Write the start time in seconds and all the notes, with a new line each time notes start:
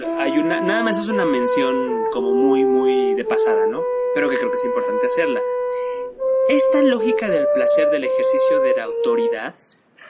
0.02 E4
1.08 B4
1.87 A4
2.14 G4
3.23 A4
3.74 B4
6.18 C5
6.95 A4
7.25 D5
8.01 C5
8.84 A#4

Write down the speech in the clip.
hay una, nada más es una mención como muy, muy de pasada, ¿no? Pero que creo que es importante hacerla. Esta lógica del placer del ejercicio de la autoridad